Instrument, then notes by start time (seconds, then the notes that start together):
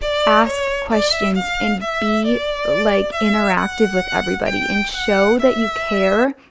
violin
0.01 D5
0.44 C#5
0.91 D5
1.11 E5
1.35 F5
1.80 E5
2.24 D5
3.11 E5
3.57 F#5
4.45 G5
4.93 F#5
5.39 E5